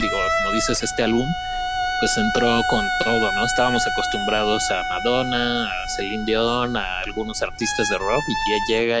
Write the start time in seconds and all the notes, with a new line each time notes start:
0.00 E5
0.79 F#5
7.60 G#5
7.99 A5